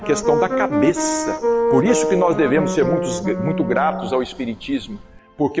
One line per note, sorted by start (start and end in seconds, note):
0.00 0.22 G#3
0.22 0.45 A#3
0.49 0.69 C4
0.69 0.92 D4
0.94 1.41 D#4
1.41 1.83 A#3
1.83 2.29 D#3
2.30 2.53 G#3
2.54 2.77 F#3
2.80 3.22 F3
3.22 4.15 F#3